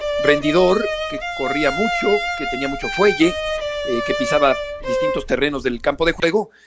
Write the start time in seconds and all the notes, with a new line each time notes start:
0.00 D5
0.41 D#5
1.20 F5
2.81 G5
3.20 D#5
3.60 D5
4.83 C5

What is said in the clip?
rendidor que corría mucho, que tenía mucho fuelle, eh, que pisaba distintos terrenos del campo de juego.